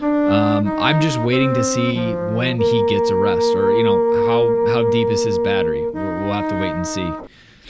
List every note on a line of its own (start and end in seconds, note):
0.00 0.63 D4
0.63 1.28 D#4
1.30 1.94 C4
1.94 2.57 F3
2.57 5.93 A#3
5.93 7.22 D#4